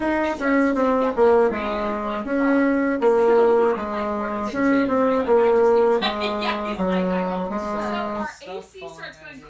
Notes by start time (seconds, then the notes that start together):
0.00 D#4
0.39 C#4
0.74 C4
1.16 A#3
1.50 G#3
2.24 C#4
3.00 A#3
3.76 G#3
4.52 C#4
4.87 C4
5.25 A#3
6.00 G#3
6.77 F#3
7.49 G#3